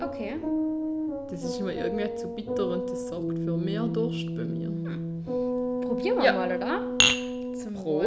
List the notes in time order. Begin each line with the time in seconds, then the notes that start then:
0.00 C#4
0.42 D#4
1.08 C#4
1.41 B3
1.75 A#3
2.46 B3
3.16 E3
5.26 B3